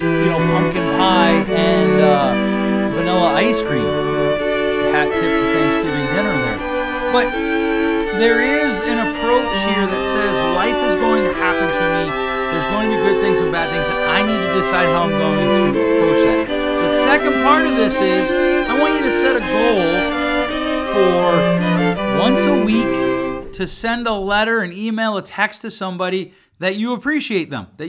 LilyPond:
<<
  \new Staff \with { instrumentName = "violin" } { \time 4/4 \tempo 4 = 82 b'4 cis''4 d''2 | cis''4 d''2 e''4 | fis''4 g''2 fis''4 | a''8 ais''4 a''2 g''8~ |
g''8 a''2 g''4 e''8~ | e''8 d''4 c''4 d''4 e''8 | dis''8 g''2 gis''8 g''8 f''8 | dis''4 d''8 dis''16 f''16 d''4 c''4 | }
  \new Staff \with { instrumentName = "violin" } { \time 4/4 g'8 fis'8 e'4 fis'4 e'4~ | e'4 fis'4 a'2~ | a'4 b'4 a'2~ | a'8 d''4 dis''4 d''8 c''8 b'8~ |
b'8 e''4 a'4 d''4. | c''8 b'4 a'4 g'4.~ | g'8 c''4 ais'4 c''8 d''4~ | d''8 c''4 b'16 a'16 b'4 g'4 | }
  \new Staff \with { instrumentName = "viola" } { \time 4/4 e'8 d'8 cis'8 b8 a4 b4 | a2 fis'4 e'4 | d'2 e'4 d'4~ | d'4 g'4. fis'4 g'8~ |
g'4. fis'4 g'4.~ | g'4 f'8 e'4 d'4 c'8~ | c'8 dis'8 f'8 g'8 f'8 dis'8 d'4 | dis'8 g'8 gis'8 d'8 g'8 f'8 e'4 | }
  \new Staff \with { instrumentName = "cello" } { \time 4/4 e4 a8 g8 fis4 g4 | a4 d4 d'4 cis'4 | c'4 b4 cis'4 d'4~ | d'8 ais8 g8 c'4 d'4 e'8 |
d'8 c'2 b4 c'8~ | c'8 g4 a4 b4 c'8~ | c'4 d'8 dis'8 d'8 c'8 ais8 b8 | c'4 f4 g4 c4 | }
>>